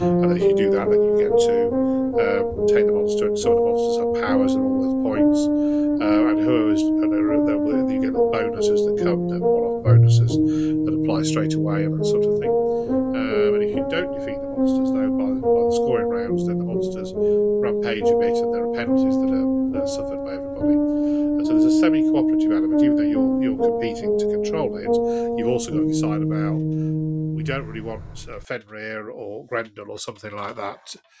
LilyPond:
\new Staff \with { instrumentName = "tuba" } { \time 4/4 \tempo 4 = 70 f8 g8 gis8 ais8 c'8 ais8 gis4 | ais4 c'4 d'4 dis'4~ | dis'8 d'8 c'8 ais8 gis8 f8 ais8 ais,8 | dis2 gis8 ais8 c'8 gis8 |
cis'4 c'4 ais4 f8 fis8 | gis4 ais4 c'4 cis'4 | d'4 dis'4. d'8 c'8 ais8 | gis4 ais4 dis2 | }